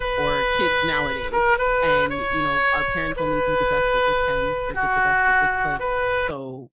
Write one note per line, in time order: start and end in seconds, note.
0.00 1.31 B4
1.32 1.58 A#4
1.58 2.09 B4
2.09 3.14 C#5
3.16 4.74 B4
4.74 5.79 F#4
5.79 6.31 B4